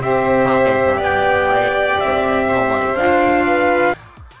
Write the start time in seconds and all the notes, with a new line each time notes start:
0.00 C4 G4 C5 E5
0.97 B3 D5 G5
1.99 C4 E5
2.47 C5
2.95 D4 F4 F5
3.46 B4